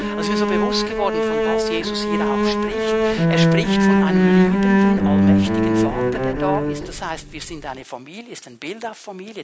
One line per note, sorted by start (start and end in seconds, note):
0.00 0.89 G#3
0.89 1.80 A3
1.83 2.70 G#3
2.70 3.16 A3
3.17 3.63 E3
3.65 4.06 G3
4.06 4.51 F#3
4.51 4.97 G3
4.99 5.44 G2
5.44 5.90 A2
5.90 6.13 B2
6.15 6.35 C3
6.35 6.80 D3